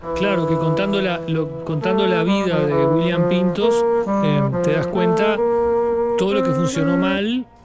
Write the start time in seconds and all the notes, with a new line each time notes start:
0.02 E3
1.80 A3
2.25 G3
2.49 F3
2.68 E3
3.11 F3
3.60 A#3
4.05 G3
4.51 F3
4.94 A3
5.35 A#3
6.30 C4
6.72 C#4